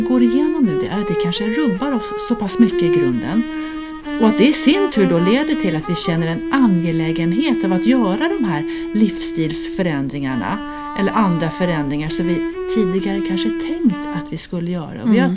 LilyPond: \new Staff \with { instrumentName = "viola" } { \time 4/4 \tempo 4 = 134 f'4. fis'8 gis'4 ais'4 | gis'4. fis'8 f'4 dis'4~ | dis'4 d'4 dis'8 d'8 c'8 d'8 | dis'4 gis'8 g'16 f'16 e'2~ |
e'1~ | e'2. d'4~ | d'2. e'4 | fis'4 e'2 d'4 | }